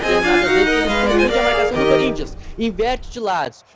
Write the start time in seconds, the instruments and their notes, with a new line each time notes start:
0.00 cello C4, viola G#4, violin D#5 G#5
0.22 cello D4, viola F4, violin F5
0.43 cello D#4, viola F#4, violin F#5
0.65 viola A#4, violin D#5
0.86 cello G#3, viola B4, violin F5
1.06 viola F4, violin D5 F#5
1.18 violin C5 G#5
1.27 cello A#3, viola A#4, violin D5 F5
1.52 viola G#4
1.73 cello D#3, viola G4, violin A#4 D#5